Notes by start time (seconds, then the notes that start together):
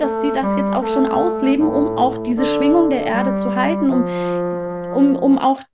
0.00 A3
0.41 G3
0.79 A3
1.56 A2
2.36 D3
3.12 G3
3.87 F3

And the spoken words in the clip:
dass sie das jetzt auch schon ausleben, um auch diese Schwingung der Erde zu halten, um, um, um auch